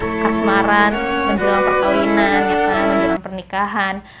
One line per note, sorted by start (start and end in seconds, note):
0.00 0.89 A3
0.00 0.91 E4
0.00 0.90 A4
0.00 0.90 C#5
0.89 1.34 A#3
0.89 1.36 C#4
0.89 1.37 C#5
0.89 1.35 F#5
1.36 1.81 B3
1.36 1.81 F#4
1.36 2.02 B4
1.36 1.82 D5
1.81 2.26 C#4
1.81 2.26 E4
1.81 2.28 E5
2.02 3.16 A4
2.26 2.71 D4
2.26 2.72 D4
2.26 2.73 F#5
2.72 3.17 C#4
2.72 3.17 E4
2.72 3.17 E5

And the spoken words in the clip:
kasmaran menjelang perkawinan ya kan menjelang pernikahan.